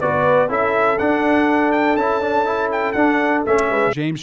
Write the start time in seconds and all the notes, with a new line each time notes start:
0.00 B3 F#4 B4 D5
0.48 C#4 E4 A4 E5
0.98 D4 F#5
1.72 G5
1.95 C#4 E4 A5
2.21 D4
2.45 E4
2.71 G5
2.92 D4 F#5
3.45 A3 C#4 E5
3.69 G#3 B4